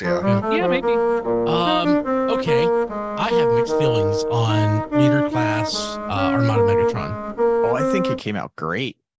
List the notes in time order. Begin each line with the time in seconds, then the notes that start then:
0.03 F3
0.21 G3
0.41 A3
0.59 F3
0.81 A#3
1.23 A#2
1.65 D#4
1.83 D4
2.04 C4
2.46 A#3
2.88 G#3
3.28 A#3
3.66 D#3
4.46 D#4
4.90 D4
5.31 D#4
5.72 G#3
6.14 C#4
6.53 A#3
6.92 G#3
7.37 A#3
7.76 C4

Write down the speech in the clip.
Yeah. yeah, maybe. Um. Okay. I have mixed feelings on leader class uh, Armada Megatron. oh i think it came out great